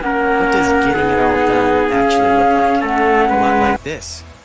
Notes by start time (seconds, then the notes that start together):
0.00 A#3 C#4 A#4 F#5
0.93 B3 D#4 G#4
1.88 C#4 F5
2.80 A3 A4 F#5
3.29 G#3 B4